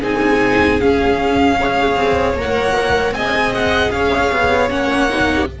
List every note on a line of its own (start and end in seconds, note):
0.00 0.80 C4
0.00 0.80 D#4
0.00 1.56 G#4
0.00 0.80 G#5
0.80 1.58 C#4
0.80 1.95 C#4
0.80 2.36 F5
1.59 2.36 G#4
1.59 3.15 C#5
1.95 2.33 C4
2.33 3.11 A#3
2.33 3.14 A#4
2.40 3.13 F#5
3.11 3.88 C4
3.11 4.69 G#4
3.11 3.93 D#5
3.11 3.52 G#5
3.54 3.91 F#5
3.91 4.30 C#4
3.91 5.46 C#5
3.91 4.69 F5
4.31 4.69 B3
4.69 5.46 A#3
4.69 5.08 C#4
4.69 5.46 F#5
5.09 5.46 D#4